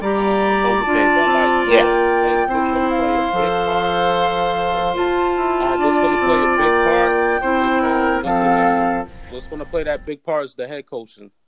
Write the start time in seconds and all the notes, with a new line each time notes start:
0.00 G3 G4 D5 A#5
0.81 D4 F4 A5
1.25 C4
1.65 A#3 G5
2.46 C4 E4 C5
2.90 F5
3.32 F3 A4
4.93 F4 A5
5.36 E4
5.77 D4 D5
6.20 C4
6.56 A#3 G5
7.41 C4 E4 C5
7.82 A#4
8.23 F3 C4 A4 F5